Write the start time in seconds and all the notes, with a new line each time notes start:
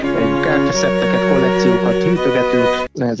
0.00 C#3 C#4 F4 C#5
0.73 F#3 F#4 A#4
2.14 B3 B4 D#5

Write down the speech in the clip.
Egy kártyaszetteket, kollekciókat gyűjtögetünk, ez